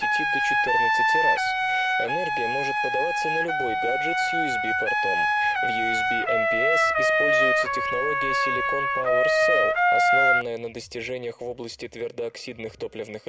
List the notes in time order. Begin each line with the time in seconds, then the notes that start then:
0.00 G#5
0.67 A5
1.36 F#5
2.07 G#5
3.48 F#5
4.86 G#5
5.55 F#5
6.26 E5
6.94 D#5
7.65 C#5
9.04 D#5
9.75 F5